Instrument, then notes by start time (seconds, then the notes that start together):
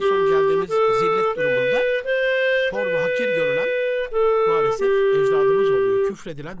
clarinet
0.00 G4
0.68 A4
1.35 B4
2.04 C5
2.73 B4
4.11 A4
4.78 G4